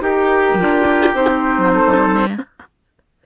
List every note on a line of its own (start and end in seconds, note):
0.00 0.57 D#4
0.00 0.57 G4
0.00 1.71 G4
0.00 1.15 A#4
0.59 1.14 D4
0.59 1.14 F4
1.14 2.27 C4
1.14 2.27 D#4
1.14 2.27 C5
1.74 2.27 A4